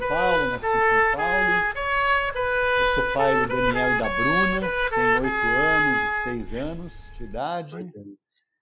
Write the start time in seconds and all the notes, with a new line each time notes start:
0.00 B4
0.62 A4
1.17 G#4
1.75 C#5
2.34 B4
3.18 A4
3.49 B4
3.73 G#4
4.03 C#5
4.61 B4
4.91 A4
5.23 G#4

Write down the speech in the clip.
Paulo, nasci em São Paulo. Eu sou pai do Daniel e da Bruna, que tem oito anos e seis anos de idade.